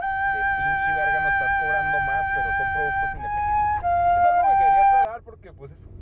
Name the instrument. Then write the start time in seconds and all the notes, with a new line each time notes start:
flute
0.00 G5
3.17 G#5
3.82 F5
4.42 G5